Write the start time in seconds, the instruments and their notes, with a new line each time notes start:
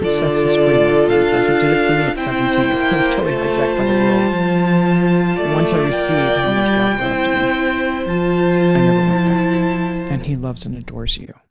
0.00 cello D3, viola F4, violin A4 D5
1.08 cello D4, violin F5
2.15 cello C4, viola E4, violin C5 G5
2.72 cello A#3
3.22 cello A3, viola F4, violin A5
3.77 cello G3
4.31 cello F3
5.35 cello A3, violin D5
5.90 cello A#3, violin G5
6.45 cello G3
6.97 cello C4, viola E4, violin C5
8.05 cello F3, viola F4, violin A5
9.09 viola E4